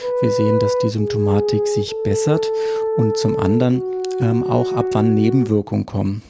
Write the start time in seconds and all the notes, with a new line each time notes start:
0.00 B4
0.95 G#4
1.88 A4
3.68 F#4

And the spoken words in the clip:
wir sehen, dass die Symptomatik sich bessert und zum anderen ähm, auch ab wann Nebenwirkungen kommen.